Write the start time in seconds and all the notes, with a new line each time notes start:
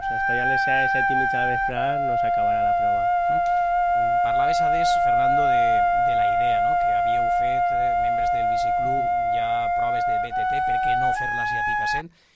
0.00 G5
1.74 F5
10.29 F#5
11.14 G#5